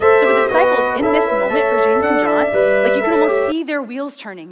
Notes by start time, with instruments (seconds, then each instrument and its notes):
0.00 tuba A3, trombone A4, horn C5, trumpet E5
0.24 trombone G4
0.48 tuba B3, trombone F#4, horn B4, trumpet D#5
1.01 tuba C#4, trombone E4, horn A4, trumpet E5
1.26 horn B4
1.49 tuba A3, trombone A4, horn C#5
2.00 tuba D4, horn D5, trumpet F#5
2.26 trumpet E5
2.53 tuba G3, trombone B4
3.00 tuba A3, trombone A4
3.07 horn C#5
3.27 trombone G4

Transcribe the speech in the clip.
so for the disciples in this moment, for James and John, like you can almost see their wheels turning.